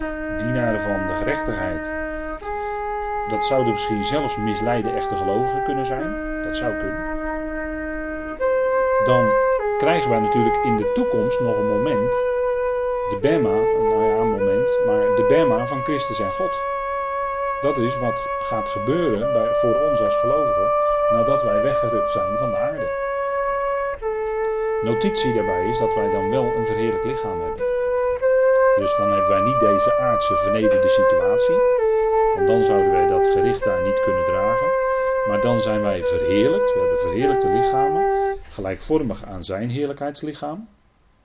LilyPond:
\new Staff \with { instrumentName = "flute" } { \time 4/4 \tempo 4 = 50 dis'2 gis'2 | g'4 dis'2 c''4 | gis'4 b'2 a'4 | b'4 cis''2. |
d''2. cis''4 | a'2. b'8 c''8 | d''4. c''8 b'8 a'8 g'4 | c''2 b'4 g'4 | }